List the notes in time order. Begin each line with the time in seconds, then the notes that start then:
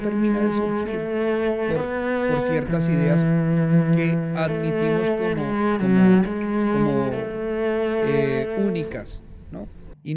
0.00 G#3
0.87 A3
1.75 B3
2.68 E3
4.47 A3
5.36 G#3
5.79 F#3
6.25 G#3
7.12 A3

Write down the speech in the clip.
termina de surgir por, por ciertas ideas que admitimos como, como, como eh, únicas, ¿no? Y,